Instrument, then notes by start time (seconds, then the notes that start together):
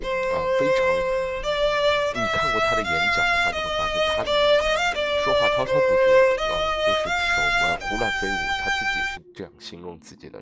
violin
0.02 C5
1.43 D5
2.14 E5
2.84 F5
3.52 D#5
4.26 D5
4.61 D#5
4.76 F5
4.94 D5
5.67 C5
6.37 D#5
7.06 F5
7.80 G5